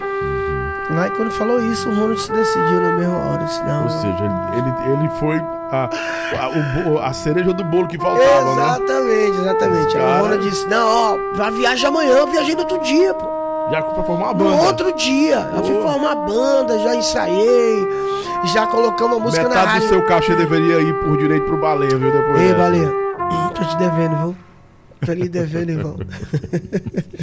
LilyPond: \new Staff \with { instrumentName = "trombone" } { \time 4/4 \tempo 4 = 79 g'2. a'4 | e'1~ | e'2~ e'8 f'4 g'8~ | g'8 a'4 g'2 f'8~ |
f'8 dis'2.~ dis'8~ | dis'4 d'8 dis'4. g'4 | f'4~ f'16 e'8. a'4 g'4~ | g'4 a'4 g'8 f'8 e'4 | }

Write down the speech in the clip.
Uhum. Aí quando falou isso, o Ronald se decidiu na mesma hora. Disse, não, Ou eu... seja, ele, ele, ele foi a, a, o, a, cereja do bolo que faltava, exatamente, né? Exatamente, Aí cara... o Ronald disse, não, ó, vai viajar amanhã, eu viajei no outro dia, pô. Já pra formar uma banda? No outro dia. Eu fui formar a banda, já ensaiei, já colocamos a música Metade na rádio. do seu caixa deveria ir por direito pro Baleia, viu? Depois Ei, dessa. Baleia, tô te devendo, viu? Tô lhe devendo, irmão.